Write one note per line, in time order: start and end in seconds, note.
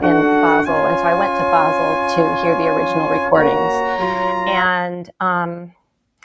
0.00 0.66 D4
0.00 0.66 F#4
0.00 0.67 A4
0.00 0.65 F#5
0.65 3.33 C#4
0.65 3.33 F4
0.65 4.66 C#5
0.65 3.32 G#5
3.33 3.98 A#3
3.33 3.99 F#4
3.33 4.66 A#5
3.98 4.64 F#3
3.98 4.66 F4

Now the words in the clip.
in Basel. And so I went to Basel to hear the original recordings. And, um,